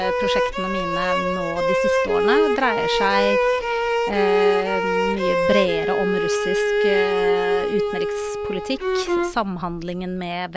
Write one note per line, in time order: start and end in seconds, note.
0.00 0.52 B4
0.52 1.55 C#5
1.56 2.07 C5
2.07 2.59 G#4
2.61 3.09 A#4
3.09 3.60 B4
3.60 4.12 A#4
4.14 4.65 G#4
4.65 5.16 A#4
5.18 5.66 C5
5.66 8.77 G#4
8.80 9.06 F#4
9.06 9.32 F4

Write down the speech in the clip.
prosjektene mine nå de siste årene dreier seg eh, mye bredere om russisk eh, utenrikspolitikk, samhandlingen med